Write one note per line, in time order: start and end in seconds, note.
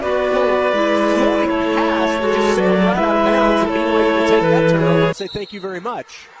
0.00 0.72 B3
0.00 0.73 F#4
0.00 1.48 B4
0.00 1.46 D5
0.72 1.45 G#3
0.72 2.19 E4
1.46 2.21 A3
1.46 2.95 A4
1.46 2.55 C#5
2.19 2.56 G#3
2.19 2.92 F#4
2.56 2.93 F#3
2.56 2.95 D5
2.94 3.68 G#3
2.94 5.13 E4
2.94 3.64 B4
2.94 3.68 E5
3.64 4.40 A3
3.64 4.74 A4
3.64 4.41 C#5
4.40 5.13 E3
4.40 4.78 B4
4.77 5.13 G#4
4.77 5.13 C#5